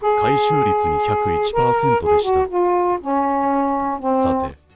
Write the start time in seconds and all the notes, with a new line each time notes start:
0.01 G#4
1.52 A#4
2.01 G#4
2.21 F#4
2.49 F4
3.00 C#4
3.99 C4